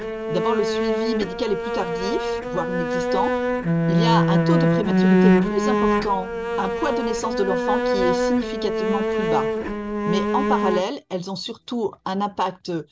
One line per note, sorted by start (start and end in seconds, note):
0.00 1.20 A3
1.23 2.42 A#3
2.42 3.62 B3
3.64 4.84 E3
4.84 5.43 F#3
5.43 6.03 G#3
6.03 7.22 A#3
7.22 8.41 B3
8.41 9.61 A3
9.67 10.81 G#3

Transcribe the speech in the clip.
D'abord, le suivi médical est plus tardif, voire inexistant il y a un taux de prématurité plus important, un poids de naissance de l'enfant qui est significativement plus bas. Mais en parallèle, elles ont surtout un impact